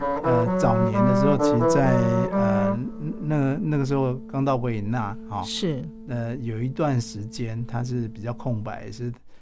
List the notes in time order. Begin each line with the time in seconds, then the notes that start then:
0.00 D3
0.22 E3
0.45 F#3
0.92 G3
1.37 D3
1.58 E3
1.82 F#3
2.30 G3
2.75 A3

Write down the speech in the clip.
呃，早年的时候，其实，在呃，那那个时候刚到维也纳，哈，是，呃，有一段时间他是比较空白，是，